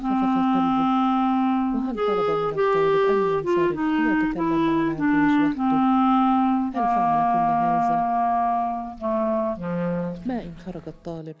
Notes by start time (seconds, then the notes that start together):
0.00 C4
1.94 G#4
2.54 G4
3.43 F4
3.73 D#4
4.35 E4
4.95 D4
5.54 C4
6.72 A#3
8.97 A3
9.56 F3